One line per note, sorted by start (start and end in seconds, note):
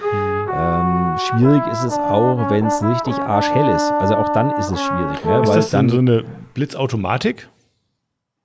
0.00 0.47 G#4
0.47 1.42 F#4
1.43 1.89 E4
1.89 2.36 D4
2.36 2.59 C#4
2.62 2.81 D4
2.81 3.05 E4
3.09 3.30 C#4
3.30 4.71 D4
4.74 5.21 C#4
5.22 5.69 A3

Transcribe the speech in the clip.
Mhm. Ähm, schwierig ist es auch, wenn es richtig arschhell ist. Also auch dann ist es schwierig, ne? Ist weil das dann dann so eine Blitzautomatik?